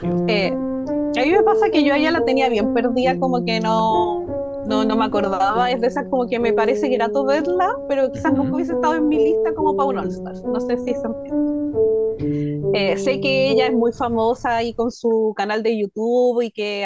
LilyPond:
\new Staff \with { instrumentName = "tuba" } { \time 4/4 \tempo 4 = 138 f4 c'4 d'4 a4 | d'8 c'8 ais4 c'4 f4~ | f4 f'8. cis'4 c'4 cis'16~ | cis'8. fis2 gis4~ gis16~ |
gis4 cis'2 c'4 | b4 a4 g4 fis4 | b4 cis'4 d'4 a4 | d4 g2 a4 | }